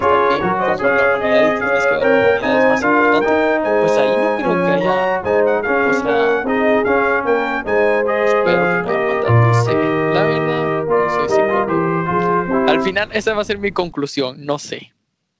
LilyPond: <<
  \new Staff \with { instrumentName = "trumpet" } { \time 4/4 \tempo 4 = 149 cis''4. dis''8 f''4 dis''4 | f''4 g''4 gis''4 f''4 | g''4 gis''2. | ais''4 gis''8 fis''8 f''4 fis''4 |
dis''4 f''4 g''4 gis''4 | dis''4 f''4 dis''4 d''4 | dis''2. d''4 | dis''4 c''2. | }
  \new Staff \with { instrumentName = "horn" } { \time 4/4 gis'4 ais'8 c''8 cis''4 dis''4 | cis''2 c''4 ais'4~ | ais'4 c''2 cis''4~ | cis''4 c''4 gis'4 ais'4 |
gis'2 ais'4 c''4~ | c''2 ais'2~ | ais'1~ | ais'2 gis'4 g'4 | }
  \new Staff \with { instrumentName = "trombone" } { \time 4/4 f'4 fis'4 gis'2~ | gis'4 ais'4 dis'4 f'4 | dis'2. cis'4 | fis'4 dis'4 cis'2 |
dis'4 cis'2 dis'4 | gis'2 g'4 f'4 | g'2. f'4 | dis'8 f'8 g'4 f'4 e'4 | }
  \new Staff \with { instrumentName = "tuba" } { \time 4/4 cis'4 fis4 cis'4 c'4 | cis'4 c'8 ais8 c'4 d'4 | dis'4 gis2 f4 | fis4 gis4 cis'8 c'8 ais4 |
c'4 cis'4 ais4 gis4~ | gis4 f4 ais4 ais,4 | dis2. ais4 | g4 e4 f4 c'4 | }
>>